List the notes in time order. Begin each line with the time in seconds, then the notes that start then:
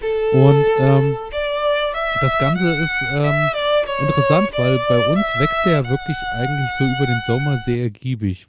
0.01 A4
1.32 D5
1.94 E5
2.55 F#5
3.23 E5
3.53 D5
3.86 C#5
4.52 D5
5.15 E5
5.84 F#5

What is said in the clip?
Und ähm, das Ganze ist ähm, interessant, weil bei uns wächst der ja wirklich eigentlich so über den Sommer sehr ergiebig.